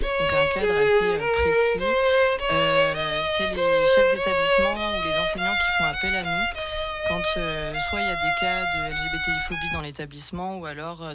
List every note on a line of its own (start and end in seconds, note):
0.02 0.60 C#5
0.60 1.18 G#4
1.18 1.78 A#4
1.79 2.38 C5
2.39 2.94 C#5
2.94 3.53 D#5
3.56 4.15 C5
4.15 4.75 C#5
4.75 5.35 D#5
5.37 5.93 F5
5.93 6.23 F#5
6.24 6.53 F5
6.54 7.73 D#5
7.73 8.89 F5
8.89 9.49 F#5
9.51 9.80 G#5